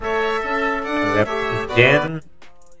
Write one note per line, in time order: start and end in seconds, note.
0.00 0.41 A3
0.00 1.26 A4
0.00 0.40 C#5
0.00 0.84 E5
0.40 0.85 C#4
0.40 0.82 A4
0.83 1.25 D4
0.83 1.25 D5
0.83 1.24 F#5
1.24 1.67 A3
1.24 1.68 G4
1.24 1.67 C#5
1.24 1.66 E5
1.68 2.08 B3
1.68 2.08 F#4
1.68 2.08 B4
1.68 2.08 D5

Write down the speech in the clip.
A ver, yen